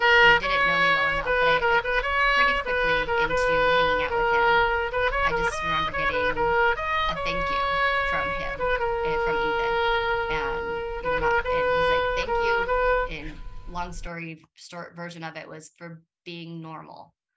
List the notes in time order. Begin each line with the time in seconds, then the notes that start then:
0.00 A#4
0.41 C#5
1.25 B4
1.60 A#4
1.84 B4
2.02 C#5
2.65 B4
3.07 A#4
3.29 B4
4.10 A#4
4.91 B4
5.11 C#5
5.30 A#4
5.50 D#5
5.92 C#5
6.12 B4
6.35 A#4
6.76 D#5
7.15 C#5
8.58 B4
8.79 A#4
11.03 B4
11.20 A#4
11.44 B4
12.27 A#4
12.66 B4